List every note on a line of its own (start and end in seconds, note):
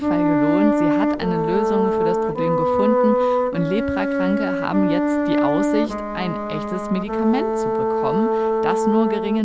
0.00 1.18 D4
1.20 2.34 A3
2.34 3.51 B3
3.51 4.69 C#4
4.71 5.88 D4
5.88 7.06 G#3
7.06 9.40 A3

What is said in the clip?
Fall gelohnt. Sie hat eine Lösung für das Problem gefunden und Leprakranke haben jetzt die Aussicht, ein echtes Medikament zu bekommen, das nur geringe